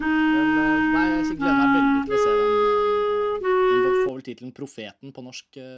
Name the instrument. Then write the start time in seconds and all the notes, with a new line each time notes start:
clarinet
0.00 D#4
1.37 C#4
2.06 G#4
3.41 F#4